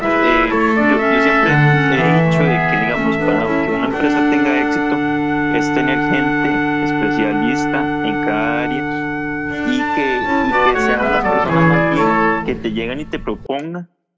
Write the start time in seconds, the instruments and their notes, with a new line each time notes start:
0.00 double bass G#3, clarinet E4, oboe B4, trumpet E5
0.49 double bass A3, oboe A4, trumpet C#5
0.75 clarinet D4, trumpet D5
0.98 clarinet C#4, trumpet E5
1.47 double bass D3, clarinet D4, trumpet F#5
1.73 clarinet C#4
1.96 double bass E3, clarinet B3, trumpet E5
2.22 clarinet A3
2.43 clarinet B3, oboe G#4
2.93 double bass A3, clarinet C#4, oboe A4
3.18 double bass B3, clarinet D4
3.44 double bass C#4, clarinet E4
3.66 double bass A3, clarinet C#4
3.92 double bass D4, clarinet D4, trumpet F#5
4.90 double bass D3
9.50 double bass D4
9.78 trumpet A5
10.24 double bass C#4, clarinet E4
10.49 double bass B3, clarinet F#4, oboe D5
10.73 double bass A3, oboe C#5, trumpet F#5
10.97 double bass G#3, clarinet B3, oboe B4, trumpet E5
11.22 double bass F#3, oboe A4, trumpet D5
11.46 double bass E3, clarinet E4, oboe G#4, trumpet C#5
11.72 trumpet D5
11.96 double bass A3, oboe A4, trumpet C#5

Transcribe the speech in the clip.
eh, yo, yo siempre he dicho de que, digamos, para que una empresa tenga éxito, es tener gente especialista en cada área y que, y que sean las personas más bien que te llegan y te propongan